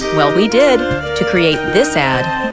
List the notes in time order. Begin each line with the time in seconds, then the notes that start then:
0.00 D#4 G4 A#4 D#5
0.48 D4 F4 F5
0.77 C5
1.00 A#3 A#4 D5
1.50 D#4 D#5 G5
2.01 C4 C5 A5